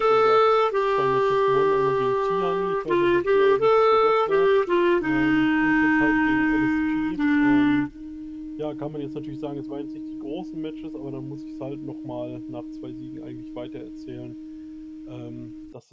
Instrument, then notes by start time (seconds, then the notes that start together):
clarinet
0.00 A4
0.71 G4
2.87 F4
3.23 G4
3.59 A4
4.29 G4
4.67 F4
5.00 D#4
7.15 D4
7.87 D#4